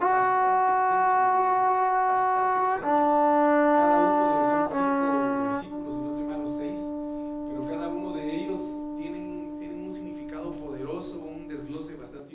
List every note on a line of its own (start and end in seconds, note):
0.00 2.81 F#4
2.82 4.70 D4
4.70 5.64 C#4
5.64 12.20 D4